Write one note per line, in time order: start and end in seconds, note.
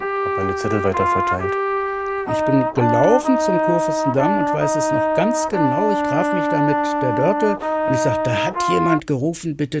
0.00 0.91 G4
0.93 1.39 F4
1.39 2.27 G4
2.27 2.73 D#4
2.79 3.24 D4
3.24 4.16 D#4
4.16 4.59 D4
4.59 5.52 D#4
5.52 7.59 D4
7.61 8.53 D#4
8.54 9.00 F4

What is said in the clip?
habe meine Zettel weiter verteilt. Ich bin gelaufen zum Kurfürstendamm und weiß es noch ganz genau. Ich traf mich da mit der Dörte und ich sagte, da hat jemand gerufen, bitte